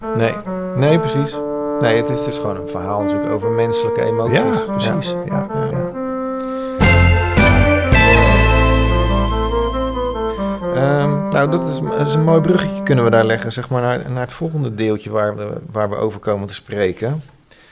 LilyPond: \new Staff \with { instrumentName = "bassoon" } { \time 4/4 \tempo 4 = 142 a8 gis8 fis4 a4 d4~ | d2. d'4 | ais2 a4 g4 | f8 g8 a8 f8 c'2~ |
c'4 f'8 e'8 d'8 c'8 ais8 g8 | c'4 f8 g8 a8 ais8 c'8 b8 | a8 g8 f4 g4 c4 | a4 g2. | }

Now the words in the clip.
Nee, nee, precies. Nee, het is dus gewoon een verhaal natuurlijk over menselijke emoties. Ja, precies. Ja. ja, ja. Ehm, nou, dat is, is, een mooi bruggetje kunnen we daar leggen, zeg maar, naar, naar het volgende deeltje waar we, waar we over komen te spreken.